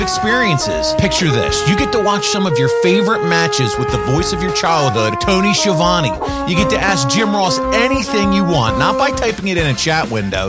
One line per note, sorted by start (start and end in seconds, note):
0.00 0.29 F#4
0.29 0.60 F4
0.60 1.22 D#4
1.27 2.49 G#4
2.49 3.10 A#4
3.10 4.65 G#4
4.67 4.96 F#4
4.96 5.56 F4
5.56 6.18 D#4
6.24 6.52 C#4
6.52 6.82 C4
6.82 7.43 C#4
7.45 8.04 C4
8.04 8.64 C#4
8.64 9.26 C4